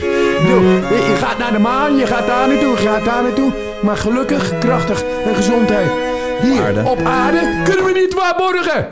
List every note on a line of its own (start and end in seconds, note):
0.00 0.41 C#4
0.00 0.38 F4
0.00 0.41 G#4
0.00 0.61 C#5
0.38 0.81 F#3
0.38 0.79 F#4
0.38 0.61 A#4
0.61 0.81 C5
0.61 0.82 D#5
0.81 1.22 C#3
0.81 4.90 G#4
0.81 1.21 C#5
0.81 1.22 F5
1.22 4.29 G#3
1.22 4.07 C5
1.22 4.49 D#5
4.07 7.54 B4
4.29 4.48 F#3
4.48 4.87 E3
4.48 4.90 E5
4.87 6.92 B3
4.87 6.95 D#4
4.87 6.94 F#5
6.95 7.14 E3
6.95 7.74 E4
6.95 7.74 G#5
7.14 7.34 G3
7.38 7.55 G#3
7.55 7.74 E3
7.55 7.74 C#5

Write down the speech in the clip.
Ik bedoel, je gaat naar de maan, je gaat daar naartoe, je gaat daar naartoe. Maar gelukkig, krachtig en gezondheid. Hier, aarde. op aarde, kunnen we niet waarborgen.